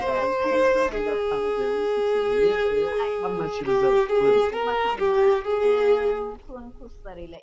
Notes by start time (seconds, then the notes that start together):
0.00 C5
0.91 G#4
3.65 G4
4.09 G#4
4.52 A#4
4.98 G4
5.44 G#4